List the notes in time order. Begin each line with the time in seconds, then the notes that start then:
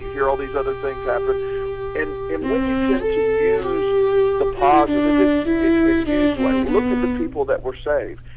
0.00 G4
2.42 C4
2.99 A4
3.63 G4
4.57 F#4
4.71 E4
4.86 D4
5.45 E4
6.05 D4
6.36 C4
6.67 B3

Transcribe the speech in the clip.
You hear all these other things happen, and and when you tend to use the positive, it and, and use like look at the people that were saved,